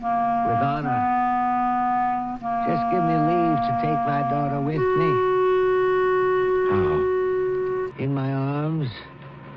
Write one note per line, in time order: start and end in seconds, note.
0.00 0.79 A#3
0.81 2.39 B3
2.40 4.73 A#3
4.73 7.89 F#4